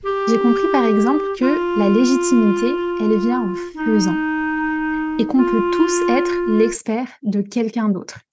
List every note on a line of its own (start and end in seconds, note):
0.03 1.39 G4
1.39 3.71 F4
3.74 5.35 D#4
5.35 6.74 F4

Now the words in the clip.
J'ai compris par exemple que la légitimité, elle vient en faisant. Et qu'on peut tous être l'expert de quelqu'un d'autre.